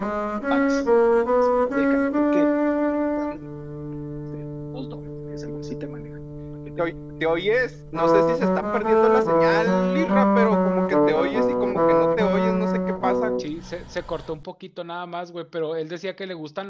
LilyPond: \new Staff \with { instrumentName = "bassoon" } { \time 4/4 \tempo 4 = 143 gis4 cis'4 ais4 b4 | cis'4 d'2. | d1~ | d1~ |
d2. e4 | fis8 gis8 a4 e4 fis4 | g4 fis4 d8 cis8 b,4 | e4 fis2 b,4 | }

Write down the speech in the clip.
packs, del canal. Creo que ahorita andan dos dólares, algo así te maneja. Te, oy- te oyes, no sé si se está perdiendo la señal, Irra, pero como que te oyes y como que no te oyes, no sé qué pasa. Sí, se, se cortó un poquito nada más, güey, pero él decía que le gustan